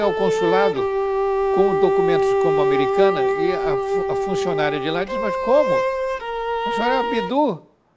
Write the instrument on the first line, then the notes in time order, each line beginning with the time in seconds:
violin
0.00 A4
0.75 G4
5.07 C5
6.19 A#4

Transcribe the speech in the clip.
ao consulado com documentos como americana e a, a funcionária de lá diz, mas como? A senhora é Bidu,